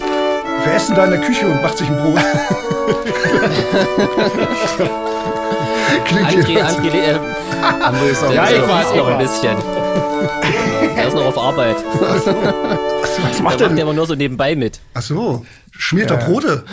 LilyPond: <<
  \new Staff \with { instrumentName = "violin" } { \time 4/4 \tempo 4 = 137 d''4 e''4 fis''4 g''4 | fis''2. d''4~ | d''2 e''4 cis''4~ | cis''2. fis''4~ |
fis''8 g''8 a''4 g''4 fis''4 | e''8 d''8 cis''4 d''4 fis''4 | e''4 d''4 e''4 cis''4 | d''1 | }
  \new Staff \with { instrumentName = "saxophone" } { \time 4/4 a'1~ | a'4. b'8 cis''4 b'4~ | b'2. a'4~ | a'1~ |
a'2 b'8 cis''8 d''4 | b'4 a'2.~ | a'2 b'4 a'4~ | a'1 | }
  \new Staff \with { instrumentName = "horn" } { \time 4/4 fis'4 e'4 d'4 cis'4 | d'2 cis'4 fis'4~ | fis'2 e'2~ | e'2. d'4~ |
d'4 e'4 d'8 e'8 fis'4 | b4 e'4 d'2 | cis'4 fis'4 e'2 | fis'1 | }
  \new Staff \with { instrumentName = "bassoon" } { \time 4/4 d'4 cis'4 d'4 a4 | d'2 ais4 b4~ | b2 gis4 a4~ | a2. d'4~ |
d'4 cis'4 b4. a8 | gis4 a8 g8 fis4 d4 | a4 d4 gis4 a4 | d1 | }
>>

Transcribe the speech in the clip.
wer ist denn da in der Küche und macht sich ein Brot? Klingt André, André, äh, André ist noch ein ich bisschen war- noch ein bisschen. Genau. Er ist noch auf Arbeit. was Da macht er macht er denn? aber nur so nebenbei mit. Ach so, schmiert er Brote?